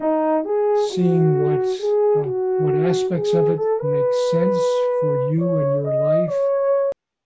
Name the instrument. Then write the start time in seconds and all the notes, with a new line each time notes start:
horn
0.00 D#4
0.45 G#4
0.90 F#4
1.79 G#4
2.23 F#4
3.14 G#4
3.57 A4
3.79 B4
5.38 C#5
5.84 D#5
6.28 C#5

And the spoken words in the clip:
seeing what uh, what aspects of it make sense for you and your life.